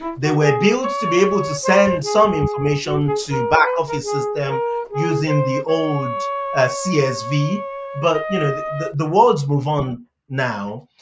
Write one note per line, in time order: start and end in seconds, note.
0.00 0.17 E4
0.21 0.39 F#4
0.39 0.80 G#4
0.81 1.62 C#5
1.62 2.02 C5
2.02 2.83 G#4
2.84 3.04 F#4
3.05 3.25 G#4
3.29 3.62 A#4
3.62 3.82 B4
3.86 4.02 A#4
4.02 4.42 G#4
4.47 4.88 A#4
4.89 5.25 G#4
5.25 5.65 C5
5.65 8.08 C#5
8.12 8.93 D#5